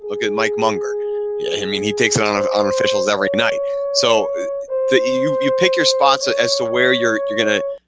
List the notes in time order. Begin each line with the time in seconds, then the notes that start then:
0.00 G#4
2.32 C5
3.14 C#5
4.68 C5
6.20 C#5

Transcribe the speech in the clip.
Look at Mike Munger. Yeah, I mean he takes it on on officials every night. So the, you you pick your spots as to where you're you're gonna